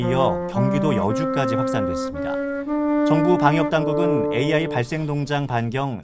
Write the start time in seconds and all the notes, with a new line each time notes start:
0.00 F3
0.52 G3
1.06 C4
2.12 C#4
2.65 D4
3.73 D3